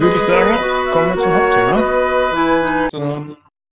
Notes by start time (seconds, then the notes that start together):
0.00 G#3 G#4 B4 D#5
0.29 A#3
0.56 B3 F#4
0.85 E5
1.15 A#3 C#5 F#5
1.73 B3 B4 D#5
2.30 E3 E4 G#5
2.61 D#4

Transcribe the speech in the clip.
würde ich sagen, kommen wir zum Hauptthema. Dann, Ähm,